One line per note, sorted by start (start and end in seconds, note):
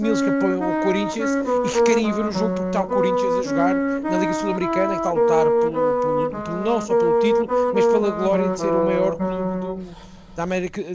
0.00 0.57 C#4
0.59 1.16 D#4
1.18 1.44 C#4
1.44 1.72 B3
1.72 2.01 A#3
2.02 2.31 G#3
2.32 2.88 F#3
2.88 3.43 B3
3.43 4.01 C#4
4.02 4.59 D#4
4.60 5.14 E4
5.14 5.71 A#3
5.72 6.30 B3
6.31 6.87 G#3
6.87 7.44 A#3
7.47 7.73 B3
7.73 8.00 A#3
8.00 8.29 G#3
8.31 8.57 F#3
8.57 9.14 E3
9.18 9.75 F#3